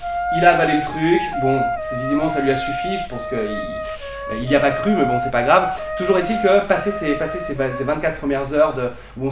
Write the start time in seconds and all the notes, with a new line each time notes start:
0.00 F5
0.43 F#5
0.88 G#5
1.32 F5
1.76 D#5
2.19 F5
3.09 D#5
3.99 C#5
4.44 D#5
4.86 F5
5.33 F#5
5.77 D#5
6.20 F5
6.65 D#5
7.54 C#5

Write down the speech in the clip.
il a avalé le truc. Bon visiblement ça lui a suffi. Je pense qu'il il y a pas cru mais bon c'est pas grave. Toujours est-il que passer ces, passer ces, va- ces 24 premières heures de, où on